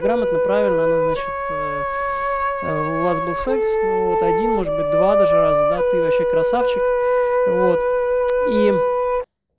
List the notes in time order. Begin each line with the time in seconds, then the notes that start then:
0.00 B4
1.15 C#5
3.47 A4
4.64 D5
5.76 B4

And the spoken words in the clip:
грамотно, правильно, она, значит, э, у вас был секс, вот, один, может быть, два даже раза, да, ты вообще красавчик, вот, и